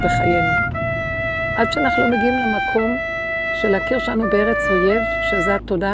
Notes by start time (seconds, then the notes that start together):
0.00 F5
0.73 E5
1.75 F5
2.11 G5
2.78 E5
4.21 D5
4.88 E5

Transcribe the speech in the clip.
בחיינו. עד שאנחנו לא מגיעים למקום של להכיר שאנו בארץ אויב, שזה התודעה